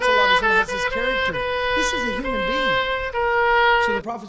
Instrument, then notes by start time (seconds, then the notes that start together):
oboe
0.00 B4
0.41 A4
0.68 B4
0.90 C5
1.32 B4
2.23 C5
3.13 A#4